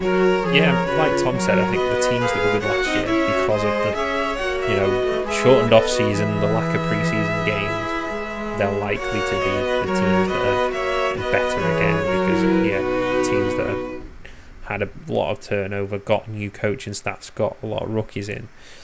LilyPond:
<<
  \new Staff \with { instrumentName = "violin" } { \time 4/4 \tempo 4 = 137 cis''1 | dis''4 f''4 fis''4 e''4 | dis''4 e''4 fis''8 e''8 dis''4 | e''4 dis''4 e''2~ |
e''1~ | e''8 fis''4 dis''4 cis''4 dis''8~ | dis''8 e''4 dis''4 cis''4.~ | cis''8 b'2.~ b'8 | }
  \new Staff \with { instrumentName = "violin" } { \time 4/4 ais'4 gis'8 ais'8 b'4 ais'4 | b'2 cis''8 dis''8 cis''4 | c''4 cis''2 b'4~ | b'1~ |
b'1~ | b'8 cis''4. b'8 ais'4 b'8~ | b'8 cis''4 b'2 ais'8~ | ais'4 fis'2. | }
  \new Staff \with { instrumentName = "viola" } { \time 4/4 fis'4 gis'4 fis'8 f'8 fis'4~ | fis'4 gis'4 fis'8 dis'8 e'8 fis'8 | gis'2 fis'2 | gis'4 a'8 fis'8 gis'2~ |
gis'1~ | gis'8 fis'2.~ fis'8~ | fis'2~ fis'8 gis'4 fis'8 | e'4 dis'2. | }
  \new Staff \with { instrumentName = "cello" } { \time 4/4 fis4 f4 cis4 fis4 | b4 ais8 gis8 ais8 c'8 cis'4 | gis4 cis'4 ais4 b8 a8 | gis4 b4 e2~ |
e4. e'4 gis4.~ | gis8 ais4 b4 fis4 b8~ | b8 ais4 b4 e4 fis8~ | fis4 b,2. | }
>>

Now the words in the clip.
yeah, like Tom said, I think the teams that were good last year because of the you know shortened off season, the lack of preseason games, they're likely to be the teams that are better again because yeah, teams that have had a lot of turnover, got new coaching staffs, got a lot of rookies in,